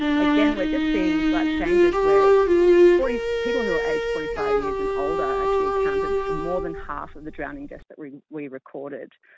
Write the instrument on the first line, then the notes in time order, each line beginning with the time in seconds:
viola
0.00 D4
0.56 D#4
1.66 F4
1.92 G4
2.46 F4
3.02 A#4
4.36 G#4
4.62 G4